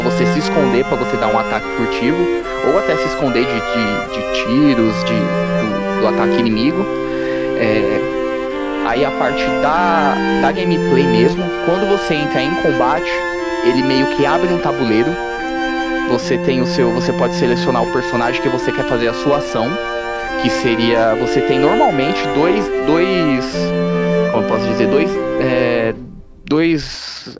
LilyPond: <<
  \new Staff \with { instrumentName = "violin" } { \time 4/4 \tempo 4 = 74 f''2. e''4 | f''4 dis''8 d''2~ d''8 | c''2. f''4 | g''4 a''4 g''2 |
a''2 g''2 | a''1 | g''2 f''2 | e''4 d''2 c''4 | }
  \new Staff \with { instrumentName = "violin" } { \time 4/4 c''8 ais'8 c''4 ais'4 c''4 | d''4 c''2 b'4 | g'2. c''4 | ais'4 a'4 d''4 c''4~ |
c''4 d''2 c''4~ | c''2. d''4~ | d''4 c''8 ais'8 a'4 g'4~ | g'4 a'4 g'2 | }
  \new Staff \with { instrumentName = "viola" } { \time 4/4 gis'8 g'8 gis'4 g'8 f'8 g'4 | gis'8 g'4. gis'4 g'8 f'8 | e'2~ e'8 d'8 c'4 | d'8 e'8 f'2 e'4 |
f'2. e'4 | f'1~ | f'4 e'4 f'4 d'4 | c'4. b16 a16 b4 e'4 | }
  \new Staff \with { instrumentName = "cello" } { \time 4/4 f8 g8 gis4 cis'4 c'4 | b4 c'4 f4 g4 | c2 c'8 ais8 a4 | g4 f4 ais4 c'4 |
f'8 e'8 d'8 c'8 ais4 c'4 | f2 f'8 e'8 d'8 c'8 | ais4 c'4 d'4 b4 | c'4 f4 g4 c4 | }
>>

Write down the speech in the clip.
você se esconder, para você dar um ataque furtivo, ou até se esconder de, de, de tiros, de, do, do ataque inimigo. Aí a parte da, da gameplay mesmo, quando você entra em combate, ele meio que abre um tabuleiro. Você tem o seu, você pode selecionar o personagem que você quer fazer a sua ação, que seria, você tem normalmente dois, dois, como eu posso dizer, dois, é, dois,